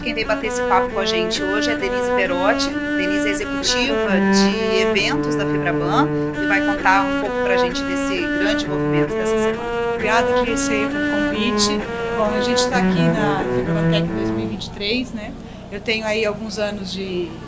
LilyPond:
\new Staff \with { instrumentName = "cello" } { \time 4/4 \tempo 4 = 132 d'8 cis'8 b4 a4 d'4 | b4 cis'4 d'4. cis'8 | b8 a8 g4 a4 d4~ | d2 d'4 cis'4 |
b4 cis'4 d'4 d4 | a4 ais4 b4 cis'4 | d'4 gis4 ais4 b4 | fis8 e8 d8 b,8 e4 a,4 | }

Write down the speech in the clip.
Quem veio bater esse papo com a gente hoje é Denise Perotti. Denise é executiva de eventos da Febraban e vai contar um pouco para a gente desse grande movimento dessa semana. Obrigada, Clearceia, pelo convite. Bom, a gente está aqui na Febraban Tech 2023, né? Eu tenho aí alguns anos de,